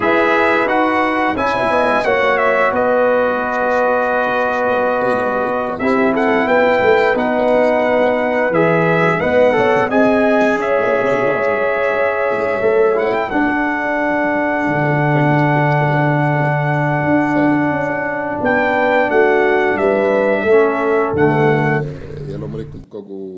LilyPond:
<<
  \new Staff \with { instrumentName = "trumpet" } { \time 4/4 \tempo 4 = 88 e''4 fis''4 gis''4 fis''8 e''8 | dis''1~ | dis''8 e''8 fis''8 g''4 fis''4.~ | fis''8 e''4 fis''4 gis''4 e''8~ |
e''2. fis''16 g''16 fis''8~ | fis''1~ | fis''2. g''4 | fis''4 e''2 fis''4 | }
  \new Staff \with { instrumentName = "horn" } { \time 4/4 b'2 e''8 dis''8 cis''4 | b'1~ | b'8 g'8 a'8 b'2~ b'8~ | b'4. dis''8 cis''8 dis''4 cis''8~ |
cis''2.~ cis''8 a'8~ | a'1~ | a'2. b'4 | fis'4 b'4 a'2 | }
  \new Staff \with { instrumentName = "trombone" } { \time 4/4 gis'4 fis'4 e'4 fis'4~ | fis'1~ | fis'8 e'2 dis'4.~ | dis'8 gis'4 b'8 a'8 gis'4.~ |
gis'2~ gis'8 a'8 e'8 d'8~ | d'1~ | d'1~ | d'2 cis'4 a4 | }
  \new Staff \with { instrumentName = "tuba" } { \time 4/4 e'4 dis'4 cis'8 b8 ais4 | b1~ | b8 c'4 b8 a8 b4.~ | b8 e4 b4 c'4 cis'8~ |
cis'2~ cis'8 a4 d'8~ | d'4. d2~ d8~ | d4 d'4 cis'4 b4 | a4 g4 a4 d4 | }
>>